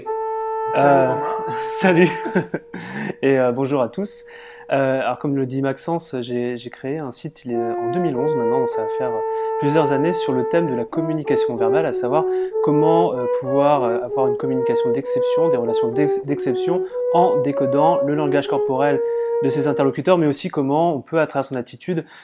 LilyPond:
\new Staff \with { instrumentName = "horn" } { \time 4/4 \tempo 4 = 96 a'1 | ais'1~ | ais'1 | f'4 ais'4 a'2~ |
a'4. e'8 a'8 g'8 fis'4 | a'4 b'8 cis''8 fis'8 gis'8 ais'4 | b'4 a'8 g'8 fis'4 b'4 | cis''4 fis'8 gis'8 ais'2 | }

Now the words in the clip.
Salut Romain. Salut et bonjour à tous. Euh, alors comme le dit Maxence, j'ai créé un site il est en 2011 maintenant, donc ça va faire plusieurs années sur le thème de la communication verbale, à savoir comment euh, pouvoir euh, avoir une communication d'exception, des relations d'exception en décodant le langage corporel de ses interlocuteurs, mais aussi comment on peut, à travers son attitude,